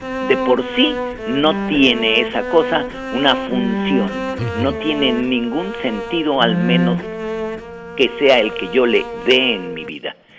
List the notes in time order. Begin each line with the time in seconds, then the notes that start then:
0.01 C4
0.58 B3
1.17 A3
1.44 G3
1.77 A3
2.31 B3
2.93 C4
3.50 G3
4.08 C4
4.37 A#3
4.65 A3
5.24 A#3
6.39 F3
7.01 A3
7.58 A#3